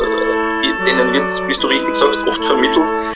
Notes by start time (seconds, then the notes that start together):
0.00 A3 E4 A4 C#5
0.76 F#3 F#4 D5
1.57 G#3 E4 B4
2.36 A3 A4 C#5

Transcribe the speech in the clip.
die, denen wird, wie du richtig sagst, oft vermittelt,